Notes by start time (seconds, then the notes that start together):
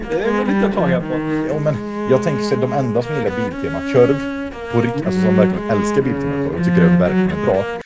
0.03 A#3
0.23 G#3
0.45 G3
0.79 F3
0.99 D#3
1.51 G#3
3.01 A#3
3.28 B3
3.51 C#4
4.52 A#3
5.04 F#3
5.55 G#3
6.01 C#3
6.58 F3
7.04 F#3
7.30 G#3
7.54 A#3